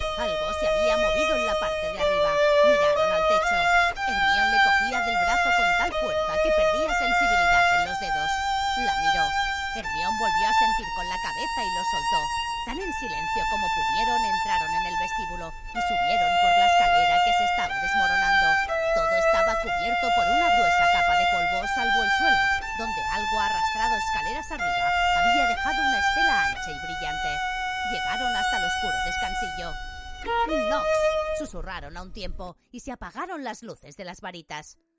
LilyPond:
\new Staff \with { instrumentName = "violin" } { \time 4/4 \tempo 4 = 61 dis''2 d''4 dis''8 f''8 | g''4 f''4 dis''4 f''4 | g''2 a''4 ais''4~ | ais''4 a''2. |
f''2 g''4 e''4 | f''2 g''4 a''4~ | a''4 f''4 g''4 fis''4~ | fis''2~ fis''8. ais'16 dis''4 | }